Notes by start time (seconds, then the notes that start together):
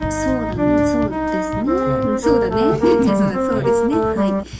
0.00 D#4
0.56 D4
1.10 D#4
1.65 C4
2.22 A#3
2.49 A3
2.80 A#3
3.05 G3
3.32 C4
3.62 A#3
3.89 A3
4.15 G3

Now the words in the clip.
そうだね、そうですね、はい。うんそうだね。じゃあそうだそうですね。はい、